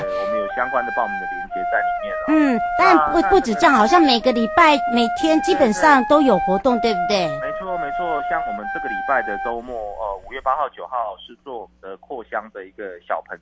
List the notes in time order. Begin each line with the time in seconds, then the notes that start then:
0.00 D5
0.49 G5
1.50 F5
1.99 D#5
2.45 F5
2.96 G5
3.49 F5
3.70 G5
4.20 D#5
4.69 F5
5.16 G5
5.67 G#5
6.13 G5
6.66 F5
7.14 D#5
7.65 F5
8.60 G5